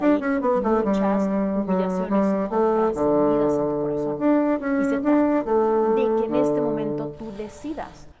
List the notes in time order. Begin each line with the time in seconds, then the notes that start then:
0.00 D4
0.19 C#4
0.40 B3
0.63 A3
0.83 G3
1.66 F#3
2.09 G3
2.49 A3
2.94 D3
4.18 D4
4.59 C#4
5.02 D4
5.45 A3
6.28 D3